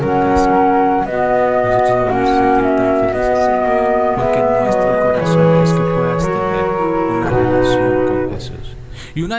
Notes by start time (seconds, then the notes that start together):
0.00 F#3 C#4 A#4 F#5
1.04 B3 F#4 D#5
2.08 A#3 C#4 F#5
2.62 E5
3.12 B3 D#5
3.65 A#3
4.16 G#3 B4 E5
4.65 F#3 D#5
5.18 E3 G#4 C#5
6.22 F#3 F#4 A#4
6.77 E4
7.27 B2 D#4 F#4 B4